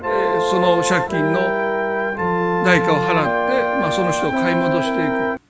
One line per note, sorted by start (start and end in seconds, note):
0.00 1.08 A3
0.00 1.06 F4
0.00 1.09 C5
0.00 1.09 A5
1.06 2.15 G3
1.06 2.13 E4
1.06 2.15 A#4
1.06 2.17 G5
2.14 3.23 F3
2.14 4.28 F4
2.14 3.22 A4
2.14 3.23 A5
3.22 4.30 A#3
3.22 4.29 D5
3.22 5.37 G5
4.30 5.37 C4
4.30 5.37 E4
4.30 4.83 C5
4.83 5.36 A#4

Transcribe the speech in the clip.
その借金の代価を払って、まあ、その人を買い戻していく